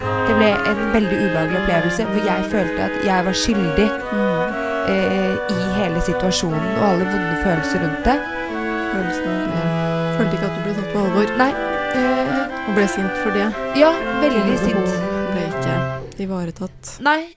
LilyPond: <<
  \new Staff \with { instrumentName = "clarinet" } { \time 4/4 \tempo 4 = 120 gis'4. ais'8 c''4 d''4 | dis''4 b'2 cis''4 | dis''4 e''4 d''2~ | d''4 e''4 fis''2 |
gis''4 fis''4. e''4.~ | e''4. d''8 c''4 d''4 | e''8 f''8 g''2 e''4 | f''8 e''8 d''2 e''4 | }
  \new Staff \with { instrumentName = "oboe" } { \time 4/4 dis'4 f'8 g'8 gis'2 | ais'4 gis'2 fis'4~ | fis'1~ | fis'4 a'2. |
b'4 cis''4 b'2~ | b'2 a'4 g'4~ | g'4 c''4 d''4 c''4~ | c''2 b'4 c''4 | }
  \new Staff \with { instrumentName = "cello" } { \time 4/4 c'4 cis'4 dis'4 f'4 | dis'2 e'8 dis'8 cis'4 | b4 cis'4 b2~ | b4 cis'4 d'2~ |
d'8 e'4. dis'4 gis'4~ | gis'2 e'8 f'8 e'8 d'8 | c'8 d'8 e'4 d'4 g'4 | c'4 a'4 g'2 | }
  \new Staff \with { instrumentName = "double bass" } { \time 4/4 gis,4 gis2 g8 f8 | g4 gis2 ais4 | b4 ais4 b4 b,4 | b4 a4 d'4 cis'4 |
b4 a4 b4 e4~ | e2 a4 b4 | c'4. f'8 b4 c'4 | a4 f4 g4 c4 | }
>>